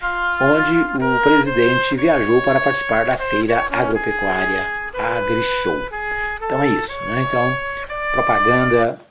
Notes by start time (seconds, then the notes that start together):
0.01 F4
1.00 A#4
1.45 C5
1.97 C#5
3.18 C5
3.47 C#5
3.69 C#4
3.94 G#4
4.93 B4
5.91 G#4
6.40 A4
6.88 C#5
7.88 D5